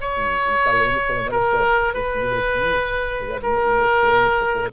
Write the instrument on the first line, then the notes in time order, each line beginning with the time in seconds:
oboe
0.00 C#5
1.30 A#4
1.93 B4
3.42 A#4